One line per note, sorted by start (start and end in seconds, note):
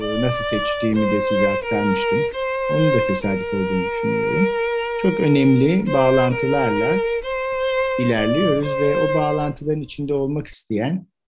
0.00 0.92 D5
0.95 1.61 C5
1.61 2.30 A#4
2.33 3.21 C5
3.21 5.84 A#4
5.86 6.30 C5
6.30 7.22 A#4
7.22 8.14 C5
8.15 8.61 D5
8.63 9.54 C5